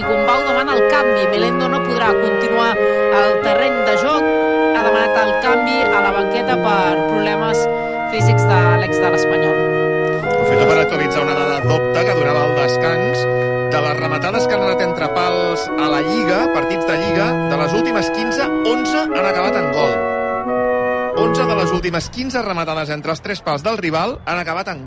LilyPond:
<<
  \new Staff \with { instrumentName = "trumpet" } { \time 4/4 \tempo 4 = 88 f''4 dis''4 cis''4 dis''4~ | dis''4 f''4 g''4 gis''4 | f''4 g''2 f''4~ | f''8 dis''2~ dis''8 f''4 |
fis''4 dis''2.~ | dis''4 fis''2. | gis''2. fis''4 | e''2 dis''4 cis''4 | }
  \new Staff \with { instrumentName = "horn" } { \time 4/4 cis''4 c''4 cis''2 | c''4 cis''8 c''8 ais'4 c''4 | ais'1 | gis'4 fis'2 gis'4 |
ais'4 fis'2.~ | fis'4 b'4 a'4 b'4~ | b'1 | cis''2 b'2 | }
  \new Staff \with { instrumentName = "trombone" } { \time 4/4 gis'2. ais'4 | gis'2 dis'2 | d'4 dis'2. | d'4 ais2 b4 |
cis'4 b2.~ | b8 cis'8 dis'4 e'4 fis'4 | e'2. fis'4 | gis'4 fis'2 gis'4 | }
  \new Staff \with { instrumentName = "tuba" } { \time 4/4 cis'4 gis4 f4 g4 | gis4 cis'4 dis'4 gis4 | ais8 gis8 g8 f8 dis4 ais4 | ais,4 dis2 gis4 |
fis4 b,2.~ | b,4 b4 cis'4 dis'4 | e'4 e4 e'4 dis'4 | cis'8 b8 ais4 b4 e4 | }
>>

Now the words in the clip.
Gumbau demana el canvi. Melendo no podrà continuar al terreny de joc, ha demanat el canvi a la banqueta per problemes físics de l'ex de l'Espanyol. Aprofito per actualitzar una dada d'opta que donava el descans de les rematades que han anat entre pals a la Lliga, partits de Lliga, de les últimes 15, 11 han acabat en gol. 11 de les últimes 15 rematades entre els tres pals del rival han acabat en